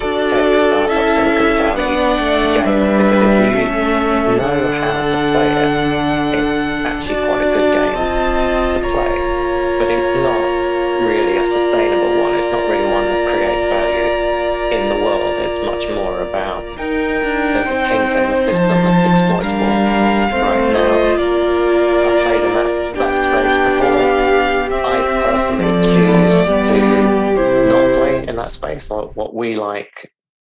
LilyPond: <<
  \new Staff \with { instrumentName = "violin" } { \time 4/4 \tempo 4 = 68 d''4 e''4 fis''4 e''4~ | e''4 fis''2. | a''2 ais''2~ | ais''1~ |
ais''2. g''4~ | g''4 a''4 f''4. dis''8 | d''2 g''4 f''4 | e''4 d''2 c''4 | }
  \new Staff \with { instrumentName = "violin" } { \time 4/4 a'2 d''4 b'4 | a'1 | d''4 dis''4 cis''2~ | cis''4 d''2.~ |
d''2. ais'4 | c''2 ais'4 c''4 | ais'2 g'2~ | g'4 a'4 g'2 | }
  \new Staff \with { instrumentName = "viola" } { \time 4/4 fis'4 e'4 d'2 | cis'4 d'2. | fis'4 f'2.~ | f'1~ |
f'2. dis'4~ | dis'2 d'4 c'8 f'8~ | f'2 d'2 | c'4. b16 a16 b4 e'4 | }
  \new Staff \with { instrumentName = "cello" } { \time 4/4 d'4 cis'4 b8 a8 g4 | a4 d2. | d'4 c'4 ais2~ | ais1~ |
ais2. dis'8 d'8 | c'4 f4 g4 a4 | ais2 b2 | c'4 f4 g4 c4 | }
>>